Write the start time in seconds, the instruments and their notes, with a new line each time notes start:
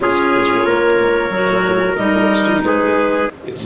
0.00 bassoon C#4, clarinet F4 C#5, trumpet G#4
0.65 bassoon A#3, trumpet A#4
1.29 bassoon F#3, clarinet F#4
1.95 bassoon G3, clarinet D#4 D#5
2.62 bassoon G#3, trumpet G#4, clarinet B4